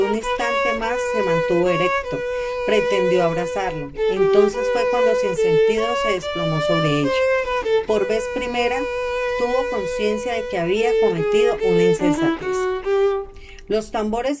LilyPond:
\new Staff \with { instrumentName = "violin" } { \time 4/4 \tempo 4 = 145 ais'8 b'8 cis''4 b'2 | cis''4 b'2.~ | b'4. a'8 g'4 b'4~ | b'4 a'4 cis''4 d''4~ |
d''4 c''4 b'8 a'8 b'4~ | b'1~ | b'2 a'4 gis'4 | a'4 d'8 e'8 fis'4 g'4 | }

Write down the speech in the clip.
un instante más se mantuvo erecto. Pretendió abrazarla. Entonces fue cuando sin sentido se desplomó sobre ella. Por vez primera tuvo conciencia de que había cometido una insensatez. Los tambores